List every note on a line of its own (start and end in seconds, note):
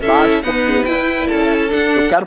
0.00 0.43 C#4
0.00 0.43 E4
0.00 0.42 A4
0.00 0.42 E5
0.42 0.85 B3
0.42 0.85 D#4
0.42 1.28 B4
0.42 0.84 F#5
0.84 1.29 E4
0.84 1.69 E4
0.84 1.26 G5
1.28 1.73 C#4
1.28 2.12 A4
1.28 1.70 A5
1.69 2.11 D4
1.69 2.12 D4
1.69 2.12 F#5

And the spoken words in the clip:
baixo, porque é, eu quero